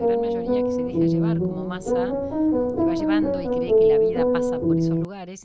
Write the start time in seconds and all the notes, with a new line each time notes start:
0.00 A#3
0.46 B3
0.93 E3
1.38 F#3
1.86 B3
2.08 C#4
2.31 D#4
2.52 B3
2.77 E4
2.99 D#4
3.22 C#4
3.44 B3
3.67 A3
4.15 B3
4.62 E3